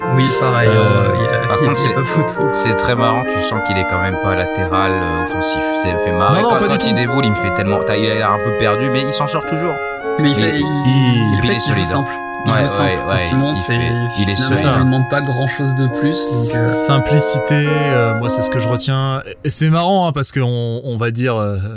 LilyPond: <<
  \new Staff \with { instrumentName = "trumpet" } { \time 4/4 \tempo 4 = 102 c''2 d''4 c''4 | ais'4 dis''4 f''4 g''4 | gis''4 g''4 gis''4 g''4 | f''4 dis''2. |
f''4 fis''4 ais''4 gis''4~ | gis''1~ | gis''1 | fis''2 f''4 dis''4 | }
  \new Staff \with { instrumentName = "horn" } { \time 4/4 a'8 ais'8 c''4. ais'4 a'8 | ais'4 g'8 dis'8 ais'2~ | ais'2 c''4 ais'4 | gis'8 cis''4. c''2 |
cis''1~ | cis''1~ | cis''2. ais'4~ | ais'4 c''4 cis''4 c''4 | }
  \new Staff \with { instrumentName = "trombone" } { \time 4/4 f'2.~ f'8 dis'8 | d'4 dis'8 gis'8 d'4 dis'4 | f'4 dis'4.~ dis'16 c'16 cis'8 dis'8 | f'4 ais'4 gis'2~ |
gis'4 cis'4 fis'4 f'4~ | f'1~ | f'1 | dis'2 cis'4 dis'4 | }
  \new Staff \with { instrumentName = "tuba" } { \time 4/4 f8 g8 a8 f8 ais4 f4 | g4 c'4 ais4 dis'4 | d'4 dis'4 gis4 ais8 c'8 | cis'8 f8 g4 gis2 |
cis'4 a8 gis8 fis4 cis'4~ | cis'1~ | cis'2. d'4 | dis'4 a4 ais4 c'4 | }
>>